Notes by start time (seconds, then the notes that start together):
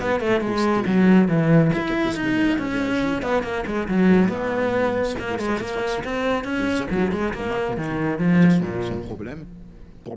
0.00 B3
0.20 A3
0.40 G#3
0.86 F#3
1.28 E3
1.73 E4
2.15 D#4
2.58 C#4
3.22 B3
3.42 A#3
3.66 G#3
3.88 F#3
4.28 B3
5.18 A#3
5.38 G#3
5.60 A#3
6.04 C4
6.44 C#4
6.90 F#3
7.12 G#3
7.33 A#3
7.77 D#3
8.18 F3
8.62 A#2